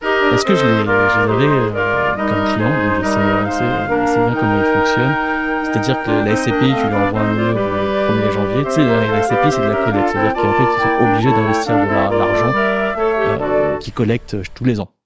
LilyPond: <<
  \new Staff \with { instrumentName = "flute" } { \time 4/4 \tempo 4 = 139 dis''2 d''4 c''4 | d''4 dis''4 c''4 dis''4 | f''2 g''2~ | g''2.~ g''8 f''8~ |
f''8 dis''8 d''2. | e''4 f''4 e''4 f''8 g''8 | a''4 g''4 a''8 g''8 f''8 e''8 | d''4 e''2 d''4 | }
  \new Staff \with { instrumentName = "oboe" } { \time 4/4 ais'4 c''4 f'4 dis'4 | f'4 ais'4 gis'4 ais'4 | c''4 ais'2.~ | ais'2~ ais'8 dis''4. |
d''8 c''4 b'2~ b'8 | c''4. d''8 c''8 ais'8 a'4 | d''2 cis''4 a'4 | d''2 cis''4 a'4 | }
  \new Staff \with { instrumentName = "clarinet" } { \time 4/4 g'4 a'4 ais'4 g'8 gis'8 | ais'4 dis'2.~ | dis'4 d'4 dis'2~ | dis'2 f'8 dis'8 d'8 c'8 |
d'8 dis'8 f'8 g'2~ g'8~ | g'4 a'8 g'4. f'8 e'8 | f'4 e'8 d'8 e'4 d'8 e'8 | f'4 ais'4 a'8 g'8 fis'4 | }
  \new Staff \with { instrumentName = "bassoon" } { \time 4/4 dis'8 d'8 c'4 ais4 gis4~ | gis4 g4 gis4 g4 | gis4 ais4 dis2~ | dis4 dis'4 d'8 c'8 ais8 a8 |
b8 c'4 g2~ g8 | c'8 ais8 a8 b8 c'8 cis'8 d'8 c'8 | ais2 a4 d'8 c'8 | ais8 a8 g4 a4 d4 | }
>>